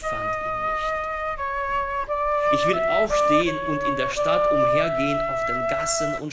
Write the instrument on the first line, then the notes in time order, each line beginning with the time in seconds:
flute
0.02 D#5
1.37 C#5
2.07 D5
2.72 E5
3.08 D5
3.45 C#5
4.15 D5
4.82 E5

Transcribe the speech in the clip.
fand ihn nicht. Ich will aufstehen und in der Stadt umhergehen auf den Gassen und